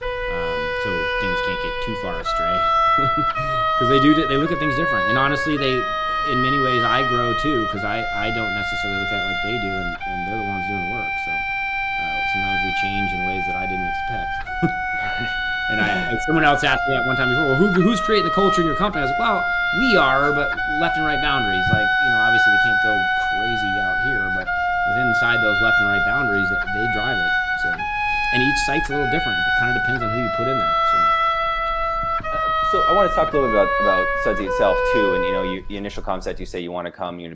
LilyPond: \new Staff \with { instrumentName = "oboe" } { \time 4/4 \tempo 4 = 54 b'2 e''4 dis''4 | cis''4 dis''2 f''4~ | f''4 g''2.~ | g''4 fis''2 f''4 |
dis''4 f''4. fis''4.~ | fis''2 f''2 | fis''4 gis''4 fis''4 e''4~ | e''4 dis''4 cis''4 b'4 | }